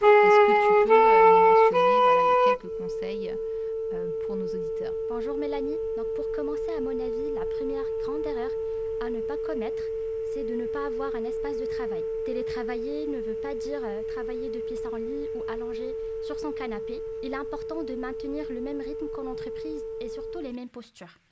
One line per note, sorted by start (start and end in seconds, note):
0.01 0.86 G#4
0.86 1.71 A4
1.71 2.57 B4
2.57 20.55 A4